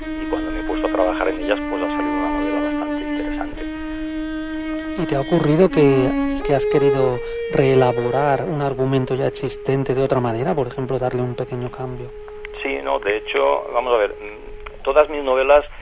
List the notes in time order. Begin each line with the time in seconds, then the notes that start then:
0.00 D#4
1.40 D4
3.56 D#4
5.69 C#4
6.40 G#4
7.11 A#4
8.53 G#4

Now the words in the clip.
y cuando me he puesto a trabajar en ellas, pues ha salido una novela bastante interesante. ¿Y te ha ocurrido que, que has querido reelaborar un argumento ya existente de otra manera? Por ejemplo, darle un pequeño cambio. Sí, no, de hecho, vamos a ver, mm, todas mis novelas,